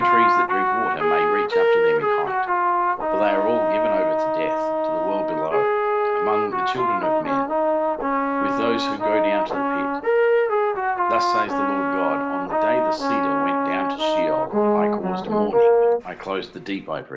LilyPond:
\new Staff \with { instrumentName = "trombone" } { \time 4/4 \tempo 4 = 120 f'4 fis'4 gis'4 ais'4 | gis'8 fis'8 f'4 dis'2~ | dis'2. gis'4~ | gis'4 fis'8 f'8 dis'8 cis'8 dis'4 |
cis'2 dis'4 cis'4 | ais'4 gis'8 fis'8 f'4 cis'4~ | cis'4 dis'4 cis'2 | dis'4 gis4 fis8 gis8 ais4 | }